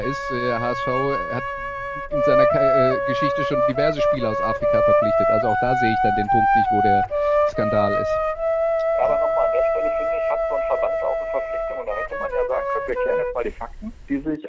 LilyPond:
\new Staff \with { instrumentName = "flute" } { \time 4/4 \tempo 4 = 144 cis''1~ | cis''4 d''4 e''4 cis''4~ | cis''8 d''8 e''8 d''8 cis''4 d''4 | e''4 fis''2 g''4 |
fis''4 d''4 dis''2 | e''1~ | e''1~ | e''8 dis''8 cis''8 b'8 cis''4 b'4 | }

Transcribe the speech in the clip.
ist, äh, HSV hat in seiner äh, Geschichte schon diverse Spieler aus Afrika verpflichtet. Also auch da sehe ich dann den Punkt nicht, wo der Skandal ist. Ja, aber nochmal an der Stelle finde ich, hat so ein Verband auch eine Verpflichtung und da hätte man ja sagen können, wir klären jetzt mal die Fakten, die sich